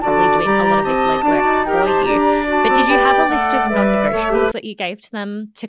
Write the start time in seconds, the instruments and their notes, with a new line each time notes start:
0.00 bassoon D3, clarinet F#4, oboe D5, flute A5
0.42 bassoon G3, clarinet G4, flute A#5
0.83 bassoon C4, oboe D#5, flute A5
1.22 bassoon D4, clarinet F#4, oboe D5
1.43 bassoon D#4
1.65 clarinet G4, oboe A#4, flute G5
1.85 oboe C5, flute A5
2.04 bassoon D4, oboe D5, flute A#5
2.45 clarinet F#4, flute A5
2.68 bassoon C4
2.86 bassoon B3, clarinet G4, flute G5
3.28 bassoon A3, clarinet A4, flute F#5
3.68 bassoon G3, clarinet B4, flute E5
4.11 bassoon A3, clarinet A4, oboe C#5
4.29 clarinet G4, oboe B4